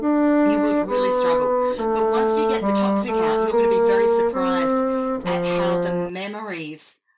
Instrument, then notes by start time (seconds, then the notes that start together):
bassoon
0.00 D4
0.87 B3
1.77 A3
2.60 G3
3.07 A3
3.50 A#3
4.32 C4
5.24 F3